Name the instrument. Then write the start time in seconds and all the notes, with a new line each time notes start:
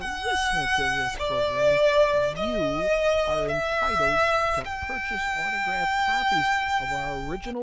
violin
0.00 F#5
1.19 D5
2.36 D#5
3.48 E5
4.64 G5